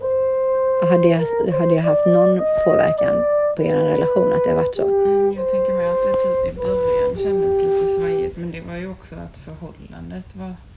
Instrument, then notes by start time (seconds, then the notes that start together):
horn
0.00 C5
1.18 A#4
1.50 C5
1.83 D5
2.38 D#5
2.97 D5
3.57 B4
4.76 G4
5.36 C5
6.56 B4
7.15 G4